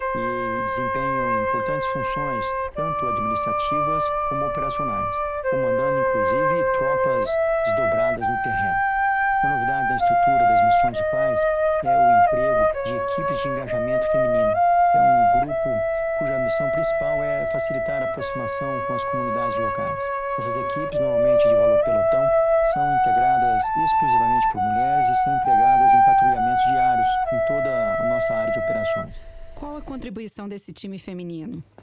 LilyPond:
\new Staff \with { instrumentName = "flute" } { \time 4/4 \tempo 4 = 66 c''2. d''4~ | d''2 c''2 | e''4 g''2 f''4 | dis''4 f''8 dis''8 cis''4 dis''4 |
f''4 e''2. | cis''2. d''4 | e''4 fis''4 a''4 fis''4 | g''4 fis''4 e''2 | }